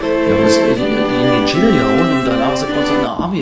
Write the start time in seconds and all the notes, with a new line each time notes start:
0.00 A3 E4 A4 C5
0.76 B3 D4 G4 D5
1.53 C4 E5
2.31 D5
2.67 B3 D4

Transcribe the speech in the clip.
Wir haben uns gegen den Schädel gehauen und danach sind wir uns in der Arme